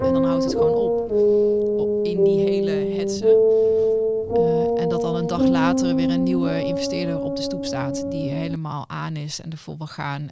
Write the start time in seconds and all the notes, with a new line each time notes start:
0.00 C4
0.54 A#3
1.08 G#3
2.14 G3
3.20 A3
4.29 A#3
5.37 C4
6.42 C#4